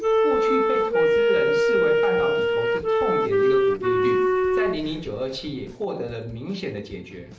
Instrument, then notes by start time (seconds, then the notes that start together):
clarinet
0.00 A4
0.90 A#4
2.82 A4
3.29 G4
3.80 F#4